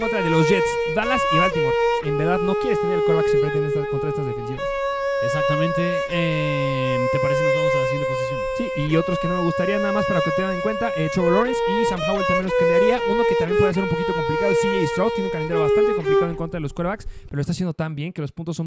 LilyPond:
\new Staff \with { instrumentName = "violin" } { \time 4/4 \tempo 4 = 118 ais'2 cis''4 ais'4 | gis'1~ | gis'4 cis''2. | c''1~ |
c''4. cis''2~ cis''8~ | cis''2 b'8 ais'4 dis''8 | cis''8 b'4 ais'4 gis'8 ais'4~ | ais'2~ ais'8 gis'4 g'8 | }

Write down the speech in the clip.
contra de los Jets, Dallas y Baltimore. En verdad, no quieres tener el quarterback que se enfrente en esta- contra estas defensivas. Exactamente. Eh, ¿Te parece si nos vamos a la siguiente posición? Sí, y otros que no me gustaría nada más para que tengan en cuenta, eh, Trevor Lawrence y Sam Howell también los cambiaría. Uno que también puede ser un poquito complicado CJ Stroud, tiene un calendario bastante complicado en contra de los quarterbacks, pero lo está haciendo tan bien que los puntos son